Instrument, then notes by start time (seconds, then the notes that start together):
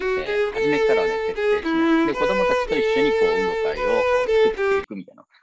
violin
0.00 F#4
0.26 G#4
0.54 A4
1.35 G#4
1.63 E4
2.13 B4
2.67 A4
3.76 B4
4.26 A4
4.56 G4